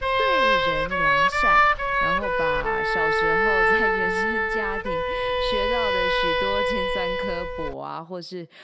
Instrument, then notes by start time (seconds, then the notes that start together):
oboe
0.01 C5
0.90 C#5
1.31 D5
1.78 C#5
2.21 B4
2.64 A4
4.84 B4